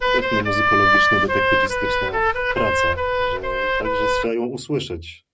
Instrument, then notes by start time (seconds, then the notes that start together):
oboe
0.00 B4
0.21 C5
0.44 D5
1.27 C5
1.69 B4
2.12 A4
2.34 B4
2.54 C5
2.96 B4
3.43 C5
3.83 B4